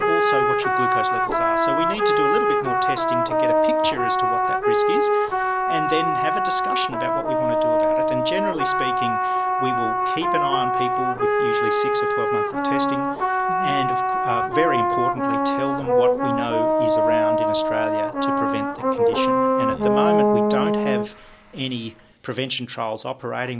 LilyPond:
\new Staff \with { instrumentName = "trombone" } { \time 4/4 \tempo 4 = 91 gis'4 fis'4 e'4 gis'4 | fis'8 e'8 dis'4 fis'4 gis'4 | fis'2~ fis'8 e'8 dis'4~ | dis'4 fis'2~ fis'8 f'8 |
fis'4 gis'2 cis'4 | fis'2 f'4 cis'4 | b8 cis'8 dis'2~ dis'8 cis'8~ | cis'8 c'16 ais16 c'4 gis2 | }